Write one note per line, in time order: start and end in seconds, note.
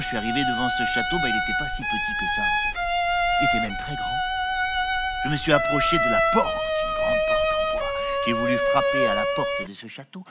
0.00 1.81 F#5
1.81 2.74 G#5
2.74 3.67 F5
3.69 5.51 F#5
5.51 6.43 E5
6.43 7.80 D#5
7.80 9.64 C#5